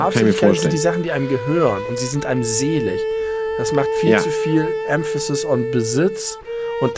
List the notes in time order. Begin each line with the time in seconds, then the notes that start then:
0.00 A4
1.08 B4
2.13 A4
6.45 A#4